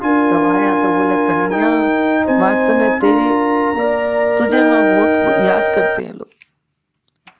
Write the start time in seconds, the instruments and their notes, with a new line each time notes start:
0.00 tuba D4, trombone F4, horn A#4, trumpet G#5
1.50 tuba D#4, trombone D#4, trumpet G5
2.24 tuba C4, horn C5, trumpet G#5
2.99 tuba D4, trombone F4, horn A#4, trumpet A#5
3.73 tuba A#3, trombone A#4, horn D5
4.48 tuba D#4, horn D#5, trumpet G5
5.26 tuba C#4